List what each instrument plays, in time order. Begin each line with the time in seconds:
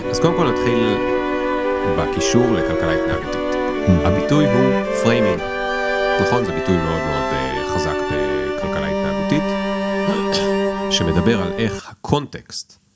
0.00 cello B2, viola D4, violin F#4 B4
1.10 cello B3
1.62 violin G4
2.14 cello A#3, viola E4, violin C#5
2.71 violin F#4
3.23 cello B3, viola D4, violin D5
3.75 cello A3
4.31 cello G3, viola G4, violin B4
4.84 cello A3, violin C5
5.36 cello B3, violin D5 G5
6.42 cello C4, violin E5 A5
7.49 cello D4, viola F#4, violin D5
8.59 cello G3, viola G4, violin A#5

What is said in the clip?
אז קודם כל נתחיל בקישור לכלכלה התנהגותית. Mm-hmm. הביטוי הוא framing. נכון? זה ביטוי מאוד מאוד חזק בכלכלה התנהגותית, שמדבר על איך הקונטקסט